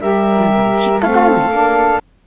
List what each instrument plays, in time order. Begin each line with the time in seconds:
0.00 double bass G3, saxophone G4, flute A#4, clarinet E5
1.00 double bass A3, saxophone C4, flute A4, clarinet F5
1.50 double bass A#3, saxophone D4